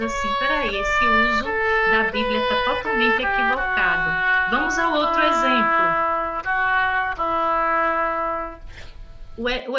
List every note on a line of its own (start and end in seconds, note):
0.00 0.71 C#5
0.71 1.43 D5
1.44 2.12 A4
2.12 2.84 B4
2.84 3.20 A4
3.21 3.56 G4
3.56 4.99 F#4
5.00 6.43 E4
6.44 7.15 F#4
7.17 8.59 E4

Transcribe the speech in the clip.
assim, peraí, esse uso da Bíblia está totalmente equivocado? Vamos ao outro exemplo. O, o